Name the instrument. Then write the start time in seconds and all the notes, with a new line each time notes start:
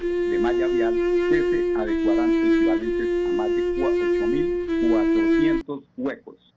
viola
0.00 F4
1.87 E4
2.82 F4
4.68 E4